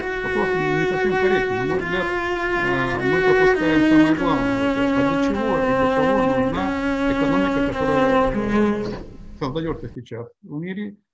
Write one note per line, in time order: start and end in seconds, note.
0.00 1.78 F#4
1.79 2.98 F4
2.99 3.54 F#4
3.54 4.14 D#4
4.17 5.34 C#4
5.34 6.53 C4
6.56 7.72 C#4
7.72 8.32 C4
8.32 8.92 G#3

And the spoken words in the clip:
вопрос не совсем корректен. На мой взгляд, мы пропускаем самое главное в этом. А для чего и для кого нужна экономика, которая э, создается сейчас в мире,